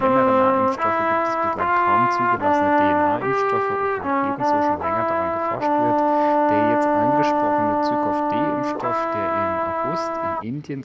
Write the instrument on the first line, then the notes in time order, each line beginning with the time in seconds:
trombone
0.00 C4
0.77 E4
1.59 F4
2.40 D4
3.21 G4
4.02 C#4
4.38 D4
4.82 E4
5.59 D4
8.82 E4